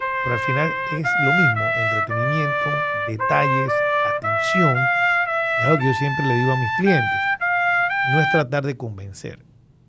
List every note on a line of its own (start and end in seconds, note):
0.00 1.02 C5
1.03 1.55 F5
1.55 2.08 E5
2.09 3.14 D5
3.18 3.67 C5
3.67 4.19 D5
4.22 4.75 E5
4.75 5.26 F5
5.26 5.79 E5
5.79 6.84 A5
6.85 7.38 G5
7.39 7.89 F5
7.89 8.41 G5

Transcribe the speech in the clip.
pero al final es lo mismo, entretenimiento, detalles, atención, y algo que yo siempre le digo a mis clientes, no es tratar de convencer,